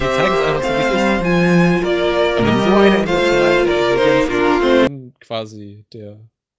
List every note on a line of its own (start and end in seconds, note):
0.00 0.29 C4
0.00 0.59 G4
0.00 1.81 C5
0.00 0.60 E5
0.29 0.59 A#3
0.59 0.92 A3
0.59 1.20 C4
0.59 1.23 F5
0.92 1.19 G3
1.19 1.80 F3
1.19 2.43 F4
1.19 1.84 G#5
1.81 2.45 A#3
1.81 3.04 A#4
1.81 2.44 D5
2.43 3.05 G3
2.43 3.04 G4
2.43 3.05 D#5
3.05 3.66 A3
3.05 3.98 F4
3.05 3.65 C5
3.05 3.66 F5
3.65 4.60 A#3
3.65 4.26 A#4
3.65 3.96 D5
3.96 4.29 D#4
3.96 4.26 C5
4.28 4.60 D4
4.28 4.87 F4
4.28 4.60 A#4
4.60 4.87 A3
4.60 4.87 C4
4.60 4.87 C5